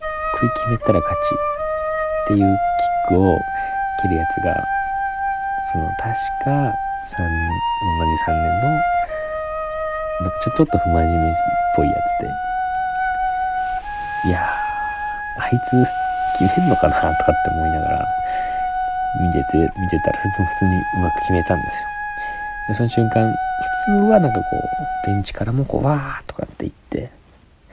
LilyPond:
\new Staff \with { instrumentName = "flute" } { \time 4/4 \tempo 4 = 76 dis''4 d''4 dis''4 f''4 | g''1~ | g''4 gis''8 ais''4 f''4 dis''8~ | dis''4. f''2 fis''8~ |
fis''4. gis''2 fis''8~ | fis''1~ | fis''4 gis''2.~ | gis''4 fis''2. | }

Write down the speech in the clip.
食い決めたら勝ち。っていうキックを蹴るやつがその確か 3同じ3年の なんかちょちょっと不真面目っぽいやつで。いやあいつ決めんのかなとかって思いながら見てて見てたら普通にうまく決めたんですよ。でその瞬間普通はなんかこうベンチからもこうわーとかって言って